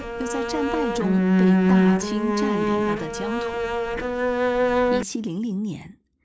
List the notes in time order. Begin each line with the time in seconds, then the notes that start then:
0.00 A#3
1.00 F#3
2.00 G#3
2.97 A#3
4.00 B3